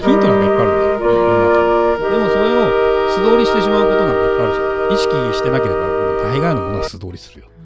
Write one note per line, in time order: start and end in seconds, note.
0.00 0.51 G3
0.00 0.97 G4
0.00 6.88 A#4
0.00 0.98 D#5
0.53 1.01 G#3
0.97 1.97 A#3
0.97 1.96 F4
0.97 1.97 D5
1.97 6.88 D#3
1.97 6.88 G4
1.97 6.88 D#5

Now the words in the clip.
ヒントなんかいっぱいあるんだよ、よはい。世の中には。でもそれを素通りしてしまうことなんかいっぱいあるじゃない意識してなければもう大概のものは素通りするよ。